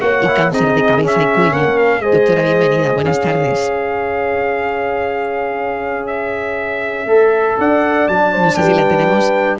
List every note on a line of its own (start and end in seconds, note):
0.00 0.51 A#3
0.00 0.25 F#4
0.00 0.51 C#5
0.00 0.51 F#5
0.27 0.52 E4
0.51 1.01 C4
0.51 1.02 D#4
0.51 1.52 G#4
0.51 1.03 D#5
1.01 1.51 C#4
1.01 2.02 C#4
1.01 1.53 E5
1.51 1.99 A#3
1.51 2.03 A#4
1.51 1.78 F#5
1.78 2.01 F5
1.99 2.99 G#3
1.99 7.07 G#4
1.99 3.04 C5
1.99 3.02 D#5
3.04 7.06 C#4
3.04 7.58 C#5
3.04 6.06 F5
6.06 7.57 E5
7.06 7.56 A3
7.06 8.08 A4
7.58 8.07 D4
7.58 8.32 D5
7.58 8.08 F#5
8.07 8.57 F#3
8.07 9.58 D4
8.07 8.55 A5
8.32 8.57 C5
8.55 9.58 G3
8.55 9.58 B4
8.55 9.56 G5